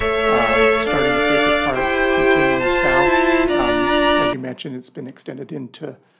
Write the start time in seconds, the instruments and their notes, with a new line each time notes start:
0.00 cello A3, viola A4, violin C#5 E5
0.85 cello D4, violin D5 F5
1.73 cello E4, viola G4, violin C5 G5
2.59 cello F4, viola F4, violin A5
3.04 cello E4
3.47 cello D4, violin D5 A#5